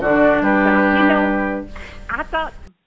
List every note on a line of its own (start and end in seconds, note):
0.00 0.41 D3
0.00 1.67 D4
0.00 0.42 F#4
0.00 0.43 D5
0.41 1.64 G3
0.41 1.65 G4
0.41 1.67 B4